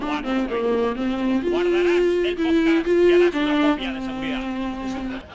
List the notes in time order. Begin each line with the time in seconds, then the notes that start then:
0.00 D4
0.23 C4
0.49 A#3
0.95 C4
1.42 F4
2.37 E4
2.85 F4
3.32 D4
3.77 C4